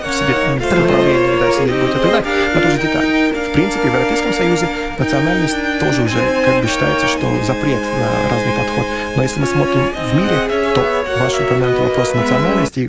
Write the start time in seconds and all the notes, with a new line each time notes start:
0.00 A#3 C#4 C#5 F#5
0.29 D#4
0.57 A3 F4 C5 F5
0.87 D#5
1.11 A#3 C#5
1.39 A#4
1.54 G#4
1.67 C4 D#4 G4 D#5
1.94 G#4 C5
2.23 D4 G4 A#4 F5
2.51 F4
2.76 D#4 G5
3.33 A#3 D4 F5
4.98 D#4 G5
5.51 D4
6.06 C4 C5 G#5
6.62 A#3 C#5 G5
7.16 G#3 C5 G#5
9.37 C#4 F4 C#5
9.93 C4 D#4 D#5
10.22 G#4 F#5
10.48 C#4 C#5 E5
10.78 B3
11.05 A#3 F#4 F#5
11.32 E5
11.59 B3 B4 D#5
11.87 A#3
12.13 G#3 B3 E5
12.45 C#4